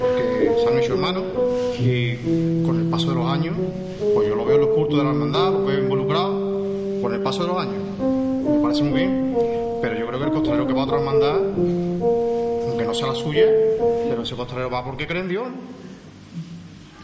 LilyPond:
\new Staff \with { instrumentName = "tuba" } { \time 4/4 \tempo 4 = 135 b4 ais4 fis4 b4 | b,4 e2. | fis4 gis4 a4 d4 | g1~ |
g2 c'4 d'4 | c'4 ais2 dis'8 d'8 | c'8 ais8 a8 g8 f4 ais4~ | ais2 a4 ais4 | }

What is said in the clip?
que se han hecho hermanos y con el paso de los años, pues yo lo veo en los cultos de la hermandad, los veo involucrados con el paso de los años. me parece muy bien. Pero yo creo que el costalero que va a otra hermandad, aunque no sea la suya, pero ese costalero va porque cree en Dios.